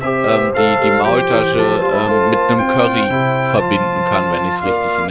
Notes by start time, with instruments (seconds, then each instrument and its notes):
0.00 tuba C4, trombone G4, horn C5, trumpet E5
0.27 tuba B3
0.54 tuba A3, trombone A4, trumpet F5
0.80 tuba G3
1.03 tuba F3, trombone G4, trumpet G5
1.28 tuba E3
1.55 tuba F3, trumpet A5
1.80 tuba G3, trombone F4
1.92 trombone E4
2.06 tuba A3, trombone F4
2.30 tuba A#3
2.58 tuba C4, trumpet G5
3.08 tuba C3, trombone E4
3.57 tuba F3, trombone F4, trumpet A5
4.60 tuba A#3, horn D5, trumpet F5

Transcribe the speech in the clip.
ähm, die, die Maultasche ähm, mit einem Curry verbinden kann, wenn ich es richtig in